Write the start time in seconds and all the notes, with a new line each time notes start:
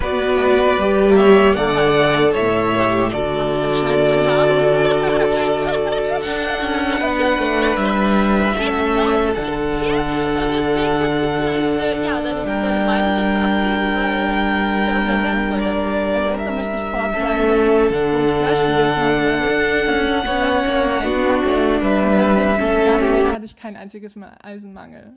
0.00 B3 F#4 B4 D5
0.77 G3 G4
1.15 C#5 E5
1.53 D3 A4 D5 F#5
2.32 A2 C#5 E5
2.76 G4
3.12 D3 F#4 A4 D5
6.22 D4 F#5
6.28 D4
6.61 C#4
6.99 B3 B4
7.38 A3
7.76 G3 E5
8.56 A3 C#4 A4
9.34 D3 D4 F#5
12.45 G3 A#4 G5
15.59 D5
16.37 E5
17.12 A3 C#4 A4
17.90 D3 D4 F#5
19.47 D4
19.86 C#4
20.25 B3 C#4 C#5
20.65 A#3
21.01 B3 D4 F#4
21.43 A3
21.80 G3 B4 E5
22.57 A3 C#4 A4
23.00 G4